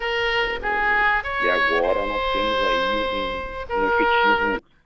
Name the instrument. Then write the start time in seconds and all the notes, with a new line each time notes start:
oboe
0.00 A#4
0.62 G#4
1.23 C#5
1.82 C5
3.69 A#4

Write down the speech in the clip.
É, e agora nós temos aí um, um efetivo